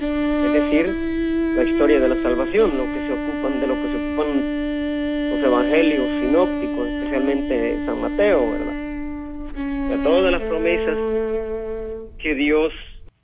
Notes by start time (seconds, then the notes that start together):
0.00 D4
0.86 E4
2.57 D4
9.54 C#4
10.38 A3